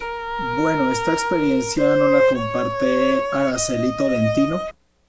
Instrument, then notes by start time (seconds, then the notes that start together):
violin
0.00 A#4
1.77 C5
2.35 C#5
3.55 D#5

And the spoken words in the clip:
Bueno, esta experiencia nos la comparte Araceli Tolentino